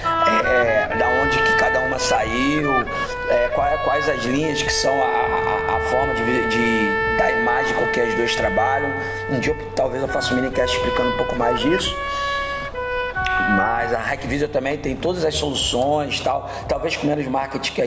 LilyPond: \new Staff \with { instrumentName = "oboe" } { \time 4/4 \tempo 4 = 137 e'4 fis'8 gis'8 a'2~ | a'8 b'8 cis''4 d''8 cis''8 b'4 | cis''2 a'2~ | a'1~ |
a'1~ | a'2. fis'4 | b'2 a'8 b'8 cis''4~ | cis''4 b'4 fis'2 | }